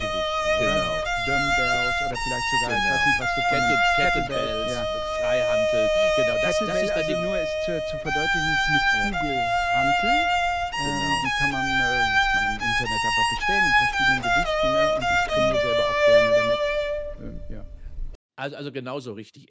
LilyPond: \new Staff \with { instrumentName = "violin" } { \time 4/4 \tempo 4 = 112 dis''2 f''2 | ais''4 gis''4 f''2 | dis''1~ | dis''2. g''4~ |
g''4 f''2. | ais''4 gis''8 g''2 gis''8 | ais''4 gis''4 g''8 f''8 dis''4 | f''8 dis''8 d''2. | }